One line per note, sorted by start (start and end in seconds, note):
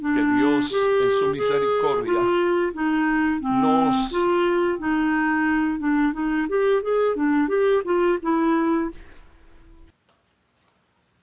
0.00 0.68 D4
0.70 1.35 G4
1.35 2.04 G#4
2.04 2.72 F4
2.73 3.40 D#4
3.40 4.08 C4
4.11 4.78 F4
4.78 5.79 D#4
5.79 6.13 D4
6.13 6.47 D#4
6.48 6.82 G4
6.82 7.16 G#4
7.16 7.48 D4
7.48 7.82 G4
7.84 8.18 F4
8.22 8.90 E4